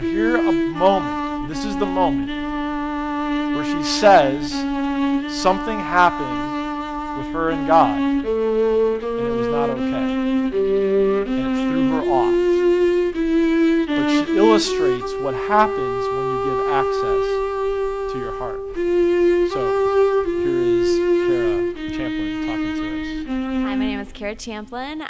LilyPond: \new Staff \with { instrumentName = "viola" } { \time 4/4 \tempo 4 = 80 e'4 d'4 cis'4 d'4~ | d'2 cis'4 d'4~ | d'2 cis'4 a4 | ais4 c'4 g4 c'4 |
f'4. e'4 d'8 e'8 fis'8 | g'1~ | g'4 f'4 g'4 f'4~ | f'4 dis'2 c'4 | }